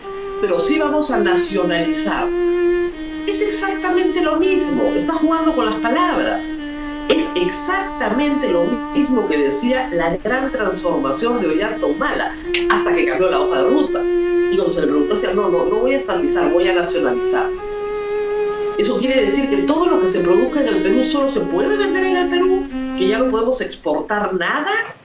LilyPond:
\new Staff \with { instrumentName = "viola" } { \time 4/4 \tempo 4 = 82 g'4. f'8 dis'4 f'4 | dis'2 d'4 dis'4~ | dis'4 d'2.~ | d'2 dis'2~ |
dis'4 f'4 fis'4 f'4 | fis'2 f'4 fis'4 | gis'2 cis'4 fis'8 f'8 | dis'4 cis'2 c'4 | }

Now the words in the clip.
Pero sí vamos a nacionalizar es exactamente lo mismo, está jugando con las palabras. Es exactamente lo mismo que decía la gran transformación de Ollanta Humala, hasta que cambió la hoja de ruta. Y cuando se le preguntó, no, no, no voy a estatizar, voy a nacionalizar. Eso quiere decir que todo lo que se produzca en el Perú solo se puede vender en el Perú, que ya no podemos exportar nada